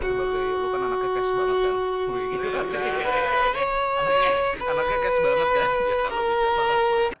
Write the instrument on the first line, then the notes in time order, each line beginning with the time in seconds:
violin
0.01 F#4
3.04 B4
3.55 C#5
4.59 B4
6.09 A#4